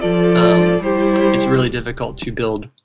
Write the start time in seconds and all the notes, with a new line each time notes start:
0.00 F3 F4 A4 D5
0.79 G3 E4 G4 C5